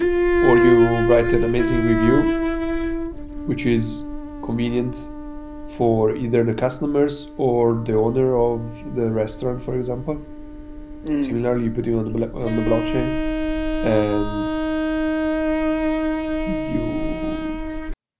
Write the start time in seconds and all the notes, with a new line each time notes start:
0.00 F4
1.57 E4
3.11 D4
12.44 D#4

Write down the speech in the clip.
Or you write an amazing review, which is convenient for either the customers or the owner of the restaurant, for example. Mm. Similarly, you put it on the on the blockchain, and you